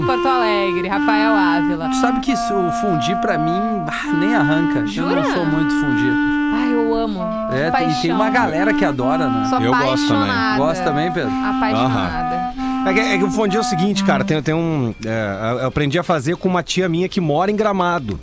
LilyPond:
\new Staff \with { instrumentName = "clarinet" } { \time 4/4 \tempo 4 = 134 f'2 d'2 | c'4 ais2.~ | ais4 d'2 cis'4 | d'1 |
a4 b4 c'4 d'4 | c'2 d'4 c'4 | b4 c'2 b4 | c'2 b4 g4 | }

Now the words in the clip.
de Porto Alegre, Rafael Ávila. Tu sabe que o fundi pra mim nem arranca. Eu Jura? não sou muito fundir. Ai, eu amo. É, tem- e tem uma galera que adora, né? Sou Eu gosto também. Gosta também, Pedro? Apaixonada. É que, é que o fundi é o seguinte, cara, tem, tem um. é, eu aprendi a fazer com uma tia minha que mora em Gramado.